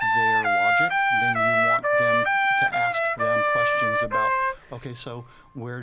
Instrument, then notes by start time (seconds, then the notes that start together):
trumpet
0.00 A5
0.44 F5
0.90 G5
1.34 E5
1.83 D5
2.25 G5
2.72 F5
2.93 E5
3.19 D5
4.11 C5